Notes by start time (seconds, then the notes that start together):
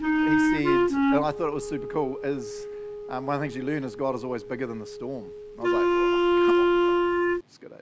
0.00 D#4
0.63 F4
0.89 C#4
1.19 G#4
5.62 F4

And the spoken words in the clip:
he said, and I thought it was super cool, is um, one of the things you learn is God is always bigger than the storm. And I was like, oh, come on, bro. That's good, eh?